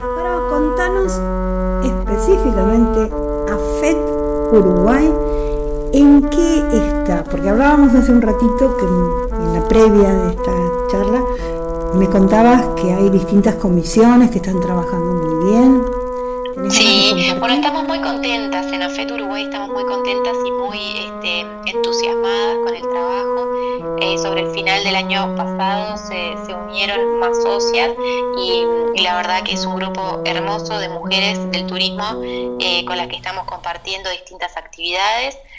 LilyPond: \new Staff \with { instrumentName = "bassoon" } { \time 4/4 \tempo 4 = 58 b4 fis4 a4 d4~ | d2 d'4 cis'4 | b4 a4 b4 e4~ | e2 b2 |
c'4 cis'2 b4 | gis4 ais4 b4 e4 | fis4 gis4 ais4 b8 ais8 | gis8 fis8 e4 fis4 b,4 | }